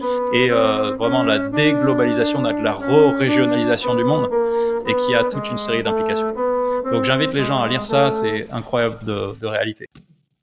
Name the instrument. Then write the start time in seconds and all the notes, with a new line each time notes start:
bassoon
0.00 B3
0.48 C4
1.00 C#4
1.50 D4
2.78 C#4
3.26 D4
3.81 B3
4.30 A#3
4.84 B3
5.32 G#3
5.83 A3
6.34 B3
6.83 C4
7.37 G#3
7.87 A3